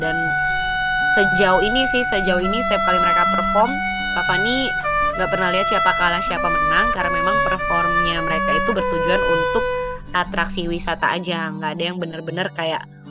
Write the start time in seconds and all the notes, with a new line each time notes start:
0.00 F#5
2.43 E5
3.63 F#5
4.83 D5
5.12 E5
6.35 D5
6.98 C#5
7.57 D5
8.15 C#5
8.77 B4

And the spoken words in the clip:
Dan sejauh ini sih sejauh ini setiap kali mereka perform Cavani nggak pernah lihat siapa kalah siapa menang. Karena memang performnya mereka itu bertujuan untuk atraksi wisata aja nggak ada yang bener-bener kayak